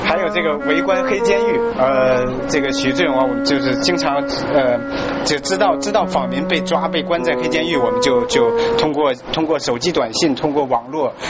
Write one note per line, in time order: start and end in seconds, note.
0.02 0.58 G#3
0.58 0.87 C#4
0.88 1.17 C4
1.17 1.73 A#3
1.73 2.31 G#3
2.36 5.40 C#4
5.40 5.99 C#3
5.99 7.15 F#3
7.15 7.70 B2
7.70 8.28 B3
8.30 8.88 A#3